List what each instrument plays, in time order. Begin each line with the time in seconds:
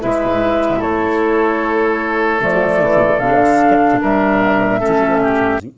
0.00 bassoon G#3, clarinet E4, oboe B4, flute E5
0.78 bassoon A3, oboe A4, flute C#5
2.39 bassoon F3, clarinet A3, flute D5
2.82 bassoon E3
3.19 bassoon D3, clarinet D4, flute F5
4.01 bassoon G3, oboe A#4, flute E5
4.79 bassoon A3, clarinet C#4, oboe A4
5.23 oboe G4